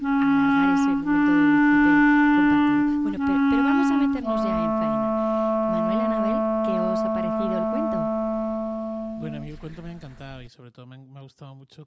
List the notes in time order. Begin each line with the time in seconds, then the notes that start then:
0.00 C#4
1.03 D4
3.14 C#4
4.22 A3